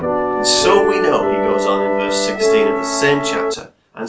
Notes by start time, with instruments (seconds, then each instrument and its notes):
0.00 tuba B3, trombone D4, horn F#4, trumpet D5
0.61 tuba A3
1.20 tuba G3, horn B4, trumpet E5
2.37 tuba A3, trombone C#4, horn A4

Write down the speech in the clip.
And so we know, he goes on in verse 16 of the same chapter, and